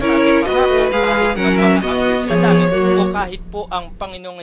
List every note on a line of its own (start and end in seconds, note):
0.00 0.45 C#4
0.00 0.44 E4
0.00 0.45 A#4
0.00 0.44 C#5
0.44 0.68 B3
0.44 0.89 F#4
0.44 1.35 B4
0.44 0.89 D#5
0.68 0.91 A3
0.91 1.36 G#3
0.91 1.36 G#4
0.91 1.36 F5
1.35 1.81 F#3
1.35 1.81 C#4
1.35 1.80 A#4
1.35 1.57 F#5
1.57 1.79 E5
1.81 2.70 B3
1.81 2.27 B3
1.81 2.26 F#4
1.81 2.26 D#5
2.27 2.72 F3
2.27 2.71 G#4
2.27 3.17 C#5
2.70 3.17 F#3
2.70 3.16 A#3
2.70 3.16 F#4